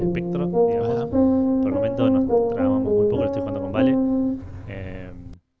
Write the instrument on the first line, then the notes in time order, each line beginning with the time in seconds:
tuba
0.00 F3
0.53 A#3
1.12 C4
1.71 C#4
1.98 C4
2.29 A#3
2.57 C4
2.84 G#3
3.15 C#4
3.75 C4